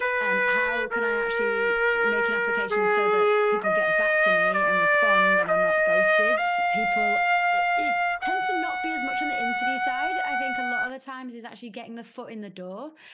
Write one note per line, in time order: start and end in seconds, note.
0.00 0.89 B4
0.90 2.70 A#4
2.70 3.61 G#4
3.63 4.53 D#5
4.53 5.44 D5
5.48 6.37 D#5
6.37 8.19 F5
8.21 10.90 F#5